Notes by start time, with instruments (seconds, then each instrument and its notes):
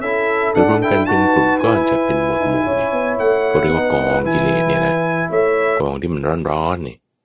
0.00 tuba C#4, trombone E4, horn A4, trumpet E5
0.54 trombone D4, tuba D4, trumpet F#5
0.82 trombone E4, trumpet G5
1.05 tuba D#4, trombone F#4, horn B4, trumpet A5
1.58 tuba E4, trombone E4, trumpet G#5
2.40 tuba D#4
2.63 tuba C#4, horn C#5
2.92 tuba B3
3.18 tuba A3, trumpet F#5
3.67 tuba B3, trombone D#4, horn B4
4.22 tuba E3, trombone E4, trumpet G#5
5.29 tuba A3, horn C#5, trumpet E5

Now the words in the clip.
แต่รวมกันเป็นกลุ่มก้อนจะเป็นหมวดหมู่เนี่ยเขาเรียกว่ากองกิเลสเนี่ยนะกองที่มันร้อนๆนี่